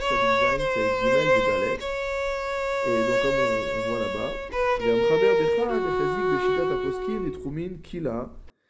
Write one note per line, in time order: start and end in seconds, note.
0.00 0.58 C#5
0.58 1.78 C5
1.79 4.49 C#5
4.51 4.79 B4
4.79 5.68 A#4
5.68 7.48 F#4